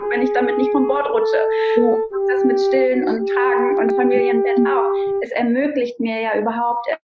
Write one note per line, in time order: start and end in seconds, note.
0.00 1.05 G#4
1.05 2.11 A4
2.11 2.89 G4
2.91 3.17 F#4
3.17 5.27 G4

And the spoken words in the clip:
wenn ich damit nicht vom Bord rutsche. Ja. Das mit Stillen und Tragen und Familienbett auch. Es ermöglicht mir ja überhaupt